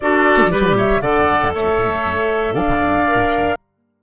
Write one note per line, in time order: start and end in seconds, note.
0.00 0.51 D4
0.00 0.50 F#4
0.00 0.51 A4
0.00 0.76 D5
0.50 1.01 G3
0.50 1.01 G4
0.50 0.76 B4
0.77 1.01 C#5
0.77 1.01 E5
1.01 1.52 D3
1.01 3.05 A4
1.01 1.52 D5
1.01 1.52 F#5
1.54 2.55 A3
1.54 2.54 C#5
1.54 2.54 E5
2.54 3.56 D4
2.54 3.56 D5
2.54 3.56 F5
3.07 3.56 A#4